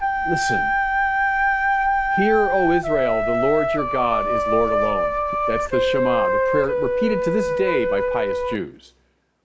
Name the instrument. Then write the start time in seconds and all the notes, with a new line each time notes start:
flute
0.00 G5
2.83 E5
3.77 D5
5.71 C5
6.67 B4